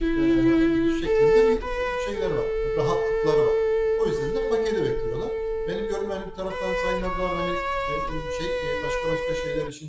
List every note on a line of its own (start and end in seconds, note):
0.00 1.05 E4
1.05 1.58 A4
1.61 2.13 B4
2.13 6.50 A4
6.50 7.03 B4
7.05 8.08 C#5
8.08 9.67 B4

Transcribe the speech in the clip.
E, şeklinde bir şeyler var, rahatlıkları var. O yüzden de paketi bekliyorlar. Benim gördüğüm hani bir taraftan Sayın Erdoğan hani e, şey e, başka başka şeyler işin